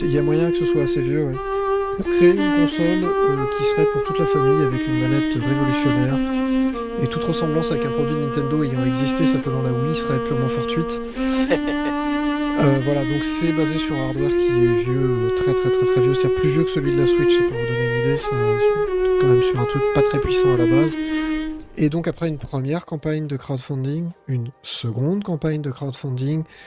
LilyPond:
\new Staff \with { instrumentName = "viola" } { \time 4/4 \tempo 4 = 89 f'2 g'4 f'8 d'8 | dis'8 g'8 gis'4 g'4 dis'4 | d'4 c'4 ais2~ | ais4 c'4 ais2~ |
ais8 c'8 d'2 dis'4~ | dis'4 f'4 fis'2~ | fis'4 f'4 ais'4 gis'4 | fis'4 gis'4 fis'8 e'8 dis'4 | }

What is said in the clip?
il y a moyen que ce soit assez vieux, ouais. Pour créer une console euh, qui serait pour toute la famille avec une manette révolutionnaire. Et toute ressemblance avec un produit de Nintendo ayant existé s'appelant la Wii serait purement fortuite. Euh, voilà, donc c'est basé sur un hardware qui est vieux, euh, très très très très vieux. C'est plus vieux que celui de la Switch, c'est pour vous donner une idée. C'est quand même sur un truc pas très puissant à la base. Et donc après une première campagne de crowdfunding, une seconde campagne de crowdfunding,